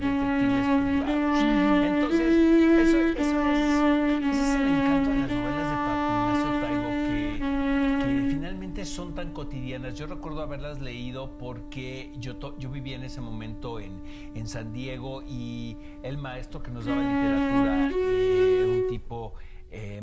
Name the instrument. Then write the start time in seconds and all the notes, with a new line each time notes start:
viola
0.00 C#4
1.06 D4
2.10 E4
3.18 D4
4.22 C#4
5.28 D4
7.38 C#4
8.44 D4
16.86 C#4
17.90 F#4